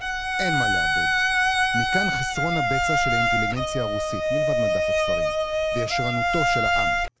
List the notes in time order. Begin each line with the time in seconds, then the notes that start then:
0.00 F#5
2.35 F5
3.56 D#5
5.89 F5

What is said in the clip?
אין מה לאבד. מכאן חסרון הבצע של האינטליגנציה הרוסית, מלבד מדף הספרים, וישרנותו של העם.